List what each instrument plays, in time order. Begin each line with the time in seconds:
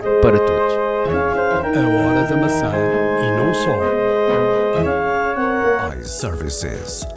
0.00 tuba G#3, horn G#4, flute C5, clarinet D#5
1.08 tuba C#4, flute C#5, clarinet F5
1.36 flute C5
1.61 horn D#4, tuba D#4, flute A#4, clarinet G5
2.20 tuba D#3
2.71 tuba G#3, flute C5, clarinet G#5
3.77 horn G#4, clarinet D#5
4.82 tuba C#4, flute C#5, clarinet F5
5.35 tuba C4, horn A#4, clarinet F#5
5.63 tuba A#3